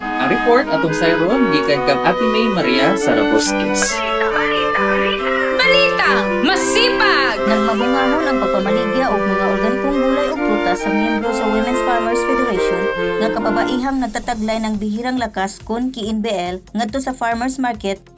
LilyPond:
<<
  \new Staff \with { instrumentName = "oboe" } { \time 4/4 \tempo 4 = 139 gis'4. ais'8 b'4 cis''4 | dis''2 e''4 fis''4 | g''8 fis''8 e''4 d''2 | e''8 d''2~ d''8 c''4~ |
c''4 e''4 f''4 e''4 | d''2. dis''4 | f''4 g''4 f''4 dis''4 | d''4 c''2 ais'4 | }
  \new Staff \with { instrumentName = "violin" } { \time 4/4 dis'2 gis'4 fis'4~ | fis'4 b'4 a'2 | b'4 cis''4 d''8 c''8 b'4 | c''2 b'4 g'4~ |
g'4 c''4 d''4 c''4~ | c''4 b'2 c''4 | ais'2 c''2 | ais'2 a'4 f'4 | }
  \new Staff \with { instrumentName = "clarinet" } { \time 4/4 b4. cis'8 dis'4 cis'4 | b4 fis'4 e'4 d'4~ | d'4 a'2 g'4~ | g'4 a'4 g'8 f'8 e'4~ |
e'4 g'2. | a'4 g'2. | f'4 dis'4 c'4 f'4~ | f'4 g'4 f'8 dis'8 d'4 | }
  \new Staff \with { instrumentName = "bassoon" } { \time 4/4 gis2. ais4 | b2 cis'4 d'4 | g4 a4 d4 g4 | c'4 f4 g4 c4~ |
c4 c'4 b4 c'4 | f4 g2 c'4 | d'4 dis'4 a2 | ais4 dis4 f4 ais,4 | }
>>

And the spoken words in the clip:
Ang report atong sayron gikan kang Ate May Maria Sarabosques. Balitang masipag! Nagmabungahon ang pagpamaligya og mga organikong gulay ug prutas sa miyembro sa Women's Farmers Federation nga kababaihang nagtataglay ng bihirang lakas kon KNBL ngadto sa farmers market